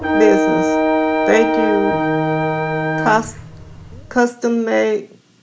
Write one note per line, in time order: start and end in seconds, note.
0.00 1.89 D#4
0.00 3.18 D#4
0.00 3.17 A#4
0.00 3.18 G5
1.89 3.16 D#3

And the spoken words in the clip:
business. They do cost, custom made